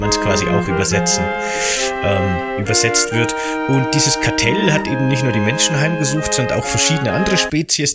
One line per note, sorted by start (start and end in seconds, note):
0.00 0.22 G#3
0.00 0.42 D#4
0.00 0.65 G#4
0.00 0.90 C5
0.22 0.42 G3
0.42 0.64 F3
0.42 0.64 F4
0.64 0.87 E3
0.64 0.86 G4
0.64 0.90 A#4
0.87 1.09 F3
0.87 1.75 G#4
0.87 2.64 C5
0.87 1.76 F5
1.09 1.31 G3
1.32 1.54 G#3
1.56 1.74 A#3
1.74 2.62 C4
1.74 2.64 G4
1.74 2.64 E5
2.64 3.09 D4
2.64 3.08 F4
2.64 4.85 A#4
2.64 3.09 F5
3.08 6.17 D#4
3.08 4.41 D#4
3.08 4.42 G5
4.41 4.85 G3
4.41 4.85 A#5
4.85 6.61 G#3
4.85 6.64 C5
4.85 6.16 G#5
6.16 7.50 G#4
6.16 6.60 D#5
6.61 7.08 C#4
6.61 7.06 C#5
6.61 6.83 F5
6.83 7.05 F#5
7.06 7.50 C4
7.06 7.50 D#5
7.06 7.50 G#5